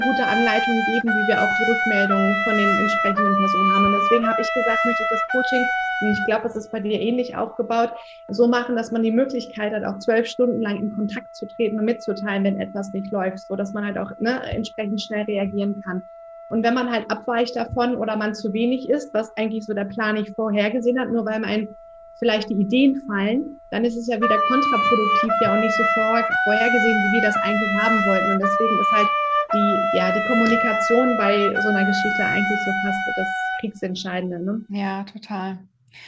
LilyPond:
\new Staff \with { instrumentName = "trumpet" } { \time 4/4 \tempo 4 = 57 g''4 fis''4 e''4 d''4 | e''4 fis''4 e''2~ | e''1~ | e''1~ |
e''1~ | e''2. d''4 | e''4 fis''4 e''4 d''4 | e''2 fis''2 | }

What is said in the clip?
gute Anleitungen geben, wie wir auch die Rückmeldungen von den entsprechenden Personen haben. Und deswegen habe ich gesagt, möchte ich das Coaching, und ich glaube, es ist bei dir ähnlich aufgebaut, so machen, dass man die Möglichkeit hat, auch zwölf Stunden lang in Kontakt zu treten und mitzuteilen, wenn etwas nicht läuft, so dass man halt auch ne, entsprechend schnell reagieren kann. Und wenn man halt abweicht davon oder man zu wenig ist, was eigentlich so der Plan nicht vorhergesehen hat, nur weil man vielleicht die Ideen fallen, dann ist es ja wieder kontraproduktiv ja und nicht so vorhergesehen, wie wir das eigentlich haben wollten. Und deswegen ist halt die, ja, die Kommunikation bei so einer Geschichte eigentlich so fast das Kriegsentscheidende. Ne? Ja, total.